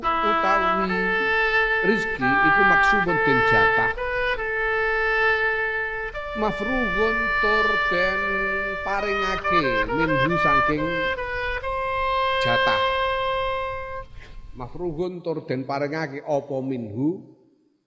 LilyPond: \new Staff \with { instrumentName = "oboe" } { \time 4/4 \tempo 4 = 137 e'2 a'2~ | a'4 g'2 a'4~ | a'4 b'4 a'2~ | a'2 d''2~ |
d''1~ | d''8 dis''4 d''8 c''8 ais'8 c''8 d''8~ | d''8 c''4 b'4 c''4.~ | c''1 | }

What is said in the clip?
utawi rizki iku maksubun den jatah mafrugun tur den paringake minhu saking jatah mafrugun tur den paringake apa minhu